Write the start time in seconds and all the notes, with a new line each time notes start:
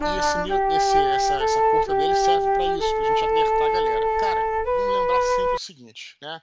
0.00 D4
0.49 G4
1.39 A4
1.86 G4
2.79 A4
4.65 B4